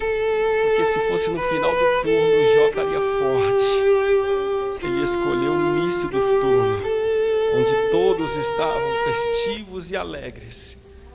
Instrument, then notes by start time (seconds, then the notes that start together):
violin
0.00 A4
1.36 B4
2.04 A4
2.73 G4
4.81 F4
6.11 G4
6.83 A4
8.18 A#4